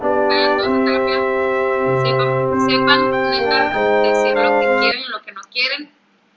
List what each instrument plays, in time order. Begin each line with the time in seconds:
0.00 tuba B3, trombone D4, horn G4, trumpet D5
0.62 trombone C4, tuba C4, trumpet E5
1.86 tuba C3
2.50 tuba C4, trumpet C5
3.12 trumpet G5
3.37 tuba A#3, trombone D4
3.72 tuba G#3, trombone D#4, horn C5
4.33 trombone D4, trumpet F5
4.65 trombone C4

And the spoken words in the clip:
Vayan todos a terapia. Sepan, sepan, neta, decir lo que quieren y lo que no quieren.